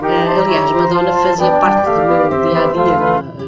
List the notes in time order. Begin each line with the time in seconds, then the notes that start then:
0.00 D#4 G4 A#4 G5
0.25 C5 A5
0.36 A#5
0.44 E4 C#5
0.72 C5
0.91 F4 A5
1.37 B3 D4 D5 G5
1.61 G3
1.83 A3 G4 F5
2.06 B3
2.29 C4 C5 E5
2.53 B3
2.74 A3 F4 F5
2.97 B4